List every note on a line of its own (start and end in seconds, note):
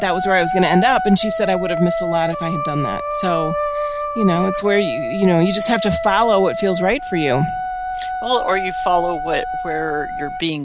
0.00 1.15 F#5
1.17 2.32 E5
2.32 4.63 D5
4.63 6.93 E5
6.95 10.41 F#5